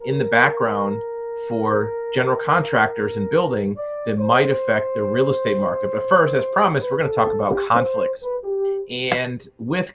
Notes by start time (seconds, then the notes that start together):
0.00 A#4
3.75 D5
4.17 C5
6.79 B4
7.01 A4
7.46 G4
7.73 C5
8.21 B4
8.43 G4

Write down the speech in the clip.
in the background for general contractors and building that might affect the real estate market. But first, as promised, we're going to talk about conflicts. And with